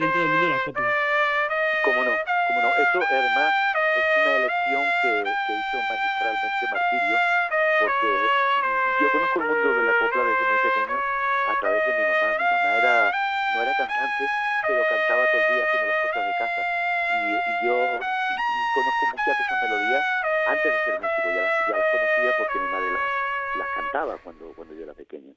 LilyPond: \new Staff \with { instrumentName = "trumpet" } { \time 4/4 \tempo 4 = 80 c''4 d''4 dis''4 f''4 | g''4 dis''4 f''4 g''4~ | g''4 f''4 dis''8 cis''4 c''8~ | c''8 ais'4 c''4 cis''4 dis''8~ |
dis''8 f''4 g''4 gis''4 dis''8~ | dis''4. f''2~ f''8 | fis''8 ais''4 gis''8 fis''4 dis''4 | e''4 dis''4 cis''2 | }